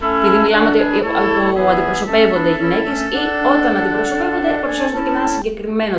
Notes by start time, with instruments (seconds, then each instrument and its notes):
0.00 bassoon A3, clarinet C#4, oboe E4, flute A4
0.49 bassoon D3, clarinet D4, oboe F#4
0.77 oboe G#4, flute B4
1.02 bassoon A3, clarinet E4, oboe A4, flute C#5
1.54 bassoon E3, clarinet B3, oboe G#4, flute E5
2.06 bassoon A3, clarinet C#4, oboe A4
2.32 bassoon B3, clarinet D4
2.57 bassoon C#4, clarinet E4
2.85 bassoon A3, clarinet C#4
3.10 clarinet D4, bassoon D4, flute F#5
3.89 bassoon D3
4.42 bassoon D4
4.65 flute G#5
4.91 bassoon C#4, clarinet E4, flute A5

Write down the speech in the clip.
Επειδή μιλάμε ότι υπο, αντιπροσωπεύονται οι γυναίκες ή όταν αντιπροσωπεύονται παρουσιάζονται και με ένα συγκεκριμένο